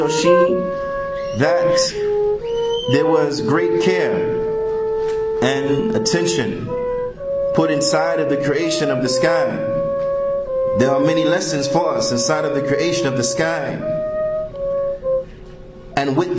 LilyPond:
\new Staff \with { instrumentName = "horn" } { \time 4/4 \tempo 4 = 126 ais'8 c''8 cis''2 c''4 | gis'4 ais'4 b'4 a'4~ | a'1~ | a'2 b'4 cis''4~ |
cis''2 dis''4 c''4 | cis''2 c''2 | cis''1~ | cis''4 dis''4. cis''4 c''8 | }